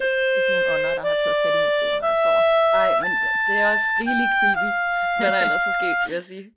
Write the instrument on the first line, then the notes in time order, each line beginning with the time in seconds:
clarinet
0.00 C5
1.02 D5
2.01 E5
3.02 A5
4.05 G5
4.55 F5